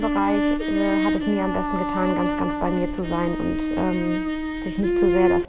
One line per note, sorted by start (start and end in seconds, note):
0.00 0.60 D4
0.60 1.20 D#4
1.20 3.02 D4
3.02 4.82 D#4
4.82 5.43 F4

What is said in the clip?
Bereich äh, hat es mir am besten getan, ganz, ganz bei mir zu sein und ähm, sich nicht zu sehr das